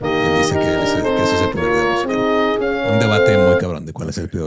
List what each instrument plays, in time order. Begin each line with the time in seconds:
0.00 tuba D#3, horn A#3 G4, oboe D#5
0.49 horn D#4, tuba D#4, oboe A#4
0.76 tuba D4
1.02 tuba C4, horn A4, oboe C5
1.52 tuba A#3, horn F4 A#4, oboe C#5
2.02 tuba C4, horn D#4 G#4, oboe D#5
2.58 tuba C#4, horn C#4, oboe F5
2.83 horn A#4
3.10 tuba A3, horn C4 C5